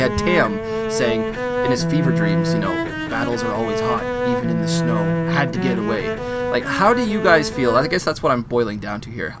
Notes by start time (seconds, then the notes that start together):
0.00 G#3
0.45 A3
1.35 B3
1.77 E3
2.65 E4
2.89 D#4
3.10 C#4
3.34 B3
3.55 A3
3.98 B3
4.43 E3
5.55 F#3
5.77 G#3
6.00 A3
6.17 B3
6.63 C#4
6.86 B3
7.08 A3
7.52 B3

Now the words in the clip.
had Tam saying in his fever dreams, you know, battles are always hot, even in the snow. Had to get away. Like, how do you guys feel? I guess that's what I'm boiling down to here.